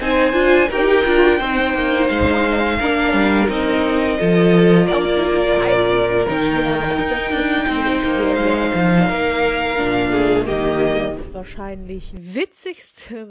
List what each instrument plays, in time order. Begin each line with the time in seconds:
0.00 cello C4, viola D#4, violin C5 G#5
0.33 cello D4, viola F4
0.68 cello D#4, viola G4, violin A#4 G5
1.05 cello D4, viola F4
1.38 cello C4, viola D#4, violin C5
1.74 cello A#3
2.07 cello G#3, violin F5
2.78 cello A#3, viola D4, violin A#4
3.13 cello G3
3.48 cello C4, viola D#4, violin D#5
4.18 cello F3, viola F4, violin A4
4.85 cello A#3, violin A#4 D5
5.56 cello A#2
6.26 cello D#3, viola D#4, violin G5
6.98 cello D#4
7.31 cello D4
7.68 cello C4, violin C5
8.03 cello A#3
8.34 cello G#3, violin F5
8.74 cello F3
9.07 cello A#3, violin A#4
9.76 cello A#2, viola D4
10.11 violin G#4
10.45 cello D#3, viola A#3, violin G4 D#5